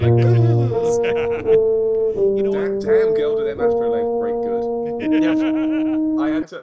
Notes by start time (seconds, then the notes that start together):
0.00 A#2
0.70 A#3
1.44 A3
2.16 G3
2.84 A3
3.58 A#3
5.01 D#4